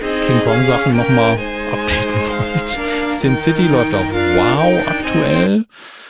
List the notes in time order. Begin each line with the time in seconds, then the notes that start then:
0.00 C4 D#4 G#4 D#5
0.45 C#4 F5
0.92 A#3 A#4 G5
1.35 G#3 D#4 C5 G#5
2.29 F5
2.75 A#3 D4 A#4
3.22 D#3 D#4 G5
4.10 D4 F4 F5
4.57 D#4 G5
4.82 D4
5.03 C4 D#5 G#5
5.27 C5 G5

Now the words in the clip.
King Kong Sachen nochmal updaten wollt. Sin City läuft auf Wow aktuell.